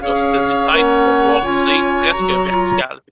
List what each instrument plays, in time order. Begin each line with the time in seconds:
0.00 bassoon C#4, clarinet G#4, oboe C#5, flute F5
0.71 bassoon A#3, clarinet C#4, flute F#5
1.42 bassoon C#4, clarinet F4, flute G#5
2.11 clarinet F#4, flute A#5
2.19 bassoon F#3
2.49 clarinet F4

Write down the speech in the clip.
concept tight, on va vouloir viser presque vertical.